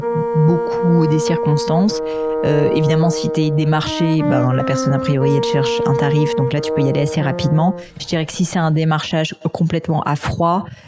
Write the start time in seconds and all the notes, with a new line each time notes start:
0.00 A#3
1.87 D#3
3.83 D#4
4.17 D4
4.48 C4
5.19 A#3
6.53 D#3
7.17 F3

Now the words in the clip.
beaucoup des circonstances. Euh, évidemment, si tu es démarché, ben la personne a priori elle cherche un tarif, donc là tu peux y aller assez rapidement. Je dirais que si c'est un démarchage complètement à froid,